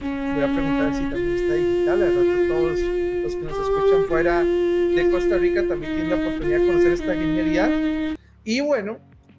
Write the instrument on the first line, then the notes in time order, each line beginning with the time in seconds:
viola
0.01 C#4
1.14 F4
3.50 G4
4.08 F4
5.81 D#4
6.42 F4
6.99 D#4